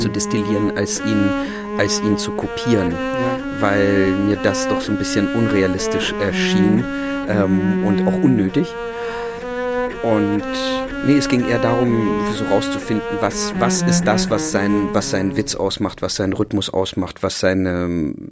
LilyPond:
\new Staff \with { instrumentName = "cello" } { \time 4/4 \tempo 4 = 124 gis2 cis'4 gis4~ | gis4 ais4 c'4 cis'4~ | cis'4 c'4 cis'2 | a8 gis8 fis4 cis'4 fis4~ |
fis4. ais2 b8~ | b8 ais4 c'4 cis'4 c'8~ | c'8 gis4 cis'4 ais4 gis8 | fis8 f8 fis8 dis8 gis4 cis4 | }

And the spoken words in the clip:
zu destillieren, als ihn, als ihn zu kopieren, ja. weil mir das doch so ein bisschen unrealistisch erschien ähm, und auch unnötig. Und nee, es ging eher darum, so rauszufinden, was, was ist das, was sein, was seinen Witz ausmacht, was seinen Rhythmus ausmacht, was seine,